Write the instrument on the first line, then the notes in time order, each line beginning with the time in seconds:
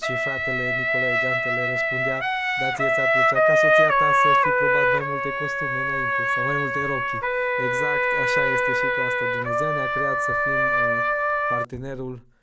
trumpet
0.02 E5
2.21 F#5
2.78 E5
3.34 D#5
3.89 C#5
4.43 B4
4.99 C#5
7.22 B4
9.44 D5